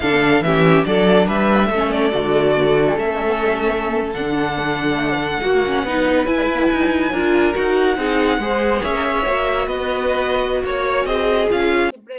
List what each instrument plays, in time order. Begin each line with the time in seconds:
0.00 cello D3, viola D4, violin A4 F5
0.40 cello E3, viola C#4, violin G4 E5
0.84 cello F#3, viola D4, violin A4 D5
1.26 cello G3, violin B4 E5
1.70 cello A3, viola C#4, violin A4
1.91 violin D5
2.11 cello D3, viola F#4
2.96 cello A3, viola C#4, violin E5
4.13 cello D3, viola D4, violin F#5
5.41 cello A#3, viola F#4, violin F#4
5.66 viola C#4
5.83 cello B3, viola D#4, violin B4
6.26 viola E4, cello E4, violin G#5
6.72 cello D#4
7.12 cello D4, viola F4, violin A#4
7.53 cello D#4, viola F#4, violin F#5
7.96 cello C4, viola D#4, violin G#4
8.38 cello G#3, viola G#4, violin C5
8.82 cello C#4, violin C#5 E5
9.25 cello A#3, viola F#4
9.67 cello B3, violin B4 D#5
10.64 cello A#3, violin C#5
11.05 cello C4, violin G#4 D#5
11.48 cello C#4, viola F4, violin F5